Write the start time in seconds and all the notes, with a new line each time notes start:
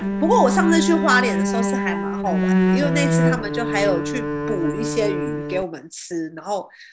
0.00 G3
2.24 F#3
2.80 E3
3.37 D3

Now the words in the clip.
不过我上次去花莲的时候是还蛮好玩的，因为那次他们就还有去捕一些鱼给我们吃，然后